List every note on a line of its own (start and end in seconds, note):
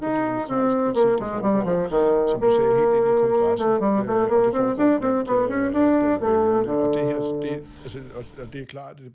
0.00 0.48 D#4
0.48 0.94 C4
0.94 1.18 A#3
1.19 1.41 G#3
1.41 1.64 G3
1.64 1.88 F3
1.90 2.37 D#3
2.40 3.57 A#3
3.57 3.79 A3
3.79 4.03 G3
4.06 4.28 A3
4.28 4.52 A#3
4.52 4.76 C4
4.77 5.00 D4
5.00 5.24 C4
5.26 5.48 B3
5.48 5.71 C#4
5.72 6.20 D4
6.20 6.64 A3
6.64 7.60 D3